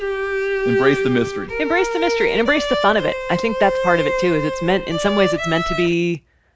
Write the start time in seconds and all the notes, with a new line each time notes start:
0.00 G4
1.48 A#4
2.45 D5
2.98 C5
4.90 D5
5.38 E5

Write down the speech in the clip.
Embrace the mystery. embrace the mystery and embrace the fun of it. I think that's part of it too. Is it's meant in some ways it's meant to be.